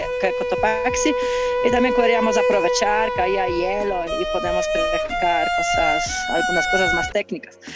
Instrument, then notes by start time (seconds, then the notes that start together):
violin
0.00 B4
4.06 D#5
5.09 F5
6.08 F#5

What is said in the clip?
que Cotopaxi. Y también queríamos aprovechar que hay hielo y podemos practicar cosas, algunas cosas más técnicas.